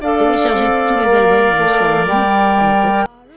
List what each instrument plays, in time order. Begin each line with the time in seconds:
0.00 bassoon D4, clarinet A4, oboe D5, flute F5
0.52 bassoon C4
1.03 bassoon A#3, clarinet A#4
1.57 bassoon A3
2.06 bassoon G3, flute G5